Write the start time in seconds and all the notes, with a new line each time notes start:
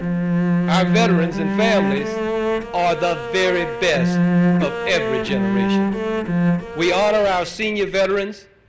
0.00 F3
1.31 G3
1.98 A3
2.61 A#3
3.94 F3
4.62 A#3
4.92 A3
5.28 G3
5.92 A3
6.27 F3
6.59 A#3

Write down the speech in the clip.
Our veterans and families are the very best of every generation. We honor our senior veterans,